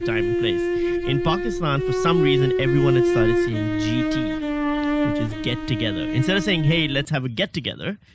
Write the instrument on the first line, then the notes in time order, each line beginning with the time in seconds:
viola
0.00 F4
1.76 F#4
2.64 F4
3.53 D#4
4.40 D4
5.31 D#4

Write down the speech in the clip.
time and place. In Pakistan, for some reason, everyone had started saying GT, which is get together. Instead of saying, "Hey, let's have a get together,"